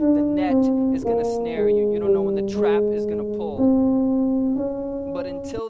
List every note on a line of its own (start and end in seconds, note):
0.00 0.48 D4
0.48 0.98 C4
1.04 1.55 A#3
1.55 2.02 G#3
2.02 2.53 G3
2.54 3.55 G#3
3.57 4.55 C4
4.55 5.57 C#4